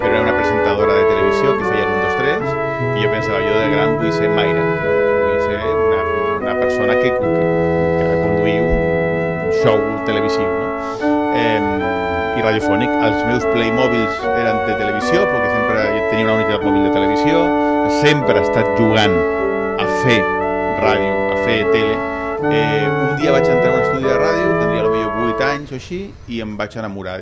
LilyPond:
<<
  \new Staff \with { instrumentName = "trumpet" } { \time 4/4 \tempo 4 = 75 b'4 cis''4 d''4 e''4~ | e''4 b'2 cis''4 | dis''4 e''2.~ | e''4.~ e''16 fis''4 g''4 fis''16~ |
fis''8. e''4 fis''4 d''4 e''16~ | e''8. fis''2 e''4~ e''16~ | e''8. d''8. e''2~ e''8 | fis''4 e''4 d''4 cis''4 | }
  \new Staff \with { instrumentName = "horn" } { \time 4/4 fis'8 gis'8 a'2~ a'8 gis'8 | a'4 gis'4 b'4 a'8 gis'8 | fis'4 gis'2~ gis'8. a'16~ | a'1~ |
a'4.~ a'16 cis''4 b'4 a'16~ | a'2~ a'8. b'4 a'16~ | a'2 b'4 a'4~ | a'4 gis'8 a'8 b'8 gis'8 a'4 | }
  \new Staff \with { instrumentName = "trombone" } { \time 4/4 d'4 e'4 fis'4 e'4~ | e'1 | b1 | cis'4.~ cis'16 d'4 e'4 d'16~ |
d'8. cis'4 fis'2 e'16~ | e'8. d'2. cis'16~ | cis'8. d'2~ d'16 cis'4 | d'8 cis'8 b4 e'2 | }
  \new Staff \with { instrumentName = "tuba" } { \time 4/4 b4 a8 g8 fis4 cis8 b,8 | cis8 d8 e4 gis4 a4 | b4 e2~ e8. a16~ | a4.~ a16 d'4 cis'4 d'16~ |
d'8. a4 ais4 b4 cis'16~ | cis'8. d'2 gis4 a16~ | a16 g8 fis4~ fis16 g4 a4 | d4 e8 fis8 gis8 e8 a4 | }
>>